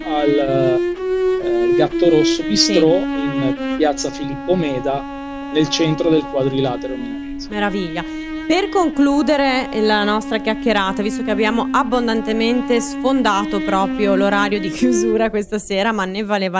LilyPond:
\new Staff \with { instrumentName = "viola" } { \time 4/4 \tempo 4 = 126 dis'4 f'4 fis'4 f'4 | e'4 dis'4 cis'4. c'8 | cis'1~ | cis'2.~ cis'8. dis'16~ |
dis'2~ dis'8. cis'4~ cis'16~ | cis'2~ cis'8. c'4~ c'16~ | c'4 cis'2. | dis'4 c'4 cis'8 dis'8 f'4 | }